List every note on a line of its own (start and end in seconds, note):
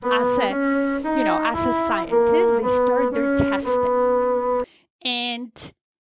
0.02 0.49 B3
0.49 1.01 C#4
1.03 1.53 D#4
1.53 2.05 E4
2.10 2.61 A#3
2.61 3.11 B3
3.11 3.62 C#4
3.63 4.64 B3